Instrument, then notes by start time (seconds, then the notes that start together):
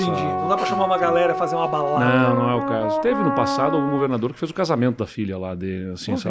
trombone
0.00 F#4
2.02 C4
2.54 C#4
2.79 D#4
3.08 C#4